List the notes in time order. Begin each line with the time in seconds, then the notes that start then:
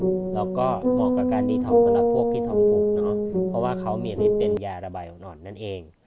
0.00 F#3
0.83 B3
1.69 A#3
2.50 G#3
3.32 F#3
4.17 G#3